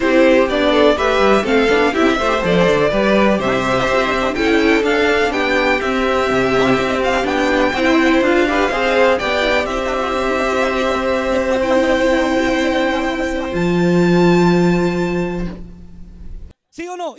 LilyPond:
<<
  \new Staff \with { instrumentName = "violin" } { \time 4/4 \tempo 4 = 124 c''4 d''4 e''4 f''4 | e''4 d''2 e''4~ | e''4 g''4 f''4 g''4 | e''2~ e''8 f''8 g''4~ |
g''4 f''2 g''4 | e''1 | g''1 | a''1 | }
  \new Staff \with { instrumentName = "violin" } { \time 4/4 g'4. a'8 b'4 a'4 | g'8 c''4. b'4 c''4~ | c''4 a'2 g'4~ | g'1 |
c''4. b'8 c''4 d''4 | c''1~ | c''1~ | c''1 | }
  \new Staff \with { instrumentName = "viola" } { \time 4/4 e'4 d'4 g'4 c'8 d'8 | e'8 f'16 g'16 a'4 g'2~ | g'4 e'4 d'2 | c'2. d'4 |
e'4 f'8 g'8 gis'4 g'4~ | g'1 | e'1 | f'1 | }
  \new Staff \with { instrumentName = "cello" } { \time 4/4 c'4 b4 a8 g8 a8 b8 | c'8 a8 f8 d8 g4 c4 | c'4 cis'4 d'4 b4 | c'4 c4 c'4 b4 |
c'4 d'4 c'4 b4 | c'1~ | c'1 | f1 | }
>>